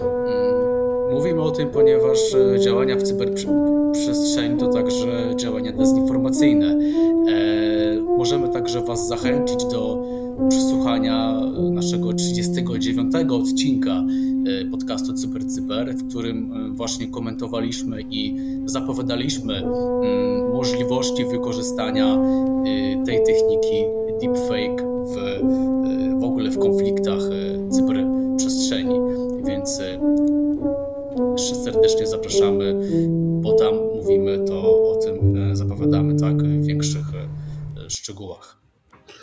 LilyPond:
\new Staff \with { instrumentName = "tuba" } { \time 4/4 \tempo 4 = 52 b4. a8 g4 d'4 | b4 c'8 d'8 e'4 f'4 | b4 c'4 f4 c'4~ | c'1~ |
c'4 b2 c'4 | a4 b4 c'4 g4 | c'4 b8 cis'8 d'8 cis'8 b8 a8 | g8 e8 a8 g8 a8 g,8 d4 | }